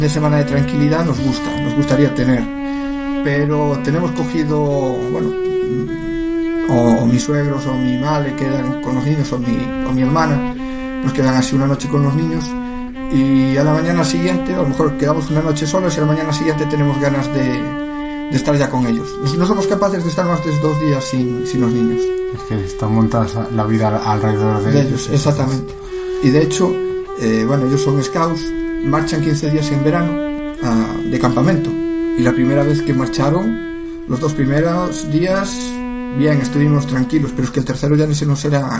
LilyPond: \new Staff \with { instrumentName = "viola" } { \time 4/4 \tempo 4 = 51 b4 d'4 cis'4 b4 | fis'4 e'4 d'2 | c'8 b8 c'4 b4 c'4~ | c'4 d'2. |
g'4 c''4 fis'4 g'4~ | g'2 fis'4 g'4 | e'4 d'4 e'2~ | e'4 dis'4 b2 | }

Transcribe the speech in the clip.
de semana de tranquilidad nos gusta, nos gustaría tener. Pero tenemos cogido, bueno, o, o mis suegros o mi madre quedan con los niños o mi, o mi hermana, nos quedan así una noche con los niños y a la mañana siguiente, o a lo mejor quedamos una noche solos y a la mañana siguiente tenemos ganas de, de estar ya con ellos. No, somos capaces de estar más de dos días sin, sin los niños. Es que está montada la vida al- alrededor de, De ellos, exactamente. Y de hecho, eh, bueno, ellos son scouts, marchan 15 días en verano ah, de campamento. Y la primera vez que marcharon, los dos primeros días, bien, estuvimos tranquilos, pero es que el tercero ya se nos era